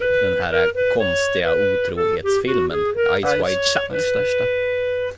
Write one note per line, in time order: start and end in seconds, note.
0.00 0.46 B4
0.50 0.74 A#4
0.74 0.99 B4
0.99 1.44 C#5
1.44 1.93 B4
1.94 2.19 A4
2.22 2.44 G4
2.44 2.69 F#4
2.69 2.94 G#4
2.94 3.19 A#4
3.23 3.43 B4
3.43 3.91 C#5
3.91 5.14 B4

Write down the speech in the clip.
Den här konstiga otrohetsfilmen Eyes Ja, Wide Shut. ja, Just det, just det.